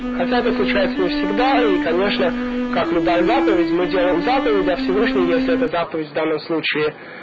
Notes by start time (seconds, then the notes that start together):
0.00 B3
0.95 D4
1.87 B3
2.83 E4
3.79 D4
4.74 C4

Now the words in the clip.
Хотя это случается не всегда, и, конечно, как любая заповедь, мы делаем заповедь, а Всевышний, если эта заповедь в данном случае